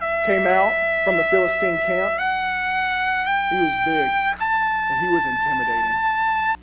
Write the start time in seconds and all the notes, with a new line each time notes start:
0.00 E5
2.18 F#5
3.25 G5
4.39 A5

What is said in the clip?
came out from the Philistine camp. He was big and he was intimidating.